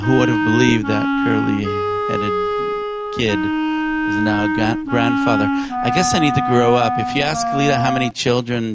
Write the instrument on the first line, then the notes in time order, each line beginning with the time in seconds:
clarinet
0.01 D#4
0.81 C#4
1.61 G#4
3.25 D#4
4.85 C#4
5.68 B3
7.30 A#3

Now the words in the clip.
who would have believed that curly-headed kid is now a gra- grandfather? I guess I need to grow up. If you ask Lita how many children